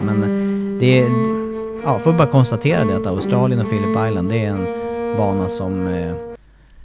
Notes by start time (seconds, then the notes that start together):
0.00 G3
0.91 A3
1.79 A#3
2.71 A3
3.21 G3
3.64 A3
4.55 A#3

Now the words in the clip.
Men det, ja, får bara konstatera det att Australien och Phillip Island det är en bana som